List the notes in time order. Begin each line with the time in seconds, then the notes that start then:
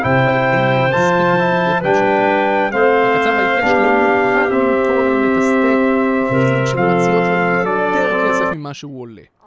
0.00 C3 E4 C5 G5
0.91 F3 F4 A5
1.38 E4
1.80 G3 D4 B4 G5
2.71 A3 C4 C5 F5
3.60 B3 D4 G4
4.49 C4 E5
6.29 C3 A#4
6.74 F3 A4 F5
7.63 F#3 D4 D5
8.10 C4